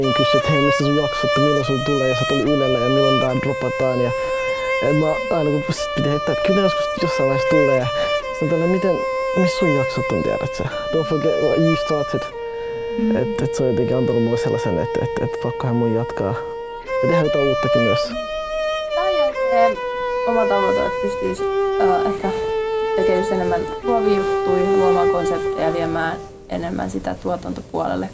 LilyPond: \new Staff \with { instrumentName = "violin" } { \time 4/4 \tempo 4 = 73 d''8 cis''8 d''4 dis''4 d''4 | c''2. d''4~ | d''8 c''4 d''8 c''2~ | c''4 d''2 ais'4~ |
ais'1~ | ais'8 c''8 d''4 dis''4 d''8 c''8 | b'2 g'4 a'4~ | a'4 g'2. | }